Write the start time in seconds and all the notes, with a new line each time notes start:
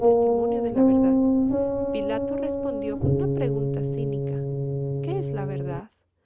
0.00 A#3
0.75 C4
1.50 C#4
3.02 C#3